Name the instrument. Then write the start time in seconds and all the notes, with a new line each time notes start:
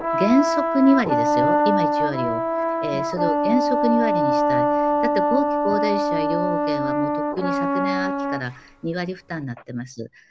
trombone
0.00 E4
1.08 D4
2.12 E4
3.16 D4
7.37 C#4